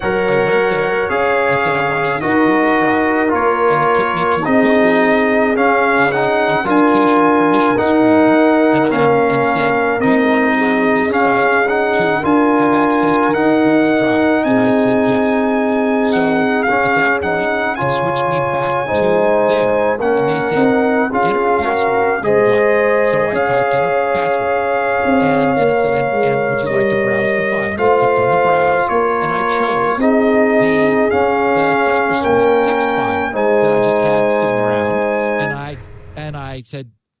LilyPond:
<<
  \new Staff \with { instrumentName = "trumpet" } { \time 4/4 \tempo 4 = 54 fis''4 f''4 dis''4 cis''4 | dis''4 f''8 fis''8 gis''4 fis''4 | f''4 dis''4 f''8 fis''8 gis''4 | fis''4 gis''4. fis''8 f''8 fis''8 |
gis''2 fis''4 f''4 | dis''4 f''2. | dis''4 f''4 cis''4 dis''4 | f''4 g''4 gis''2 | }
  \new Staff \with { instrumentName = "horn" } { \time 4/4 cis''2 ais'2 | gis'2 ais'2~ | ais'4. gis'4. ais'4~ | ais'4 gis'2. |
cis''4 c''4 ais'4 gis'8 ais'8 | c''4 cis''2.~ | cis''4 c''4 ais'4 gis'4~ | gis'4 ais'4 c''2 | }
  \new Staff \with { instrumentName = "trombone" } { \time 4/4 ais'4 gis'4 fis'4 f'4 | dis'4 cis'8 dis'8 f'4 dis'4 | cis'4 dis'4 cis'8 dis'8 f'4 | dis'2. cis'8 dis'8 |
f'4 dis'4 cis'8 dis'8 f'8 fis'8 | gis'2. ais'4~ | ais'4 f'2 dis'4 | cis'2 dis'2 | }
  \new Staff \with { instrumentName = "tuba" } { \time 4/4 fis4 cis'4 dis'4 ais4 | c'4 cis'4 d'4 dis'4 | ais4 c'4 cis'4 d'4 | dis'4 c'2 cis'4 |
cis4 gis4 ais8 c'8 cis'4 | gis4 cis'4. c'8 ais8 gis8 | g4 a4 ais4 c'4 | cis'4 ais4 gis2 | }
>>